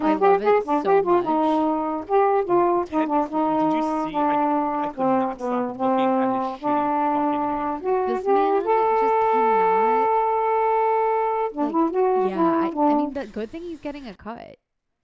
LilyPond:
\new Staff \with { instrumentName = "saxophone" } { \time 4/4 \tempo 4 = 146 dis'8 g'8 gis'8 d'8 g'8 f'8 dis'4~ | dis'4 g'4 f'4 dis'8 d'8 | dis'2 d'2 | c'4 b4 c'2 |
d'2. fis'4 | g'4 a'2.~ | a'1 | d'8 e'8 fis'4 e'4 d'4 | }